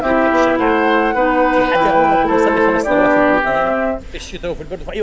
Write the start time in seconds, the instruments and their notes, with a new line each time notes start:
0.00 bassoon C4, clarinet E4, oboe G4, flute E5
0.30 bassoon B3
0.58 bassoon A3, oboe C5, flute F#5
1.13 bassoon B3, clarinet D#4, oboe B4
1.72 bassoon E3, clarinet E4, flute G5
2.26 bassoon A3, oboe A4, flute C5
2.82 bassoon B3, clarinet D4, oboe G4, flute D5
3.41 clarinet C4, bassoon C4, flute E5